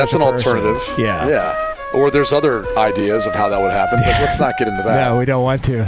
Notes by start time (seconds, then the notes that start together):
0.00 A#4
0.41 B4
0.85 C#5
1.32 D#5
1.77 C#5
2.62 B4
3.07 D#5
3.50 F5
4.36 F#5